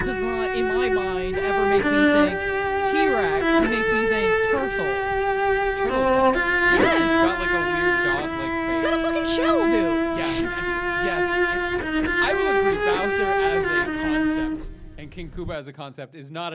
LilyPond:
\new Staff \with { instrumentName = "cello" } { \time 4/4 \tempo 4 = 132 fis'2. g'4 | d'4 g'2~ g'8 e'8 | a'2 g'2~ | g'4 c'4 f'4 e'4 |
f'2 e'2~ | e'2. f'4~ | f'2 dis'8 f'8 g'4 | gis'8 g'4. f'8 dis'4. | }